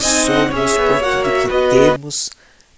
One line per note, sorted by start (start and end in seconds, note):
0.00 0.51 C4
0.00 0.51 D#4
0.00 0.48 D#5
0.00 0.26 G#5
0.26 0.51 F#5
0.48 0.75 C#4
0.48 1.01 G#4
0.48 1.46 C#5
0.55 1.02 E5
0.76 1.00 B3
1.00 1.49 A#3
1.00 1.96 F#4
1.00 1.23 F#5
1.23 1.47 E5
1.48 1.96 B3
1.48 1.96 B4
1.48 1.96 D#5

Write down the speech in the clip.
somos, por tudo que temos,